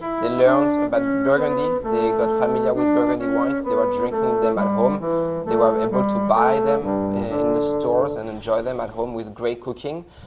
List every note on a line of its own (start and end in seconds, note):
0.00 0.44 E4
0.44 0.90 D4
0.90 1.34 C#4
1.34 1.80 B3
1.83 2.74 A3
2.74 3.17 D4
3.17 3.63 C#4
3.63 4.09 B3
4.10 4.55 A3
4.55 4.99 G3
4.99 5.45 E3
5.45 5.90 A3
5.90 6.33 G3
6.33 6.79 A3
6.82 7.27 G2
7.28 8.19 D3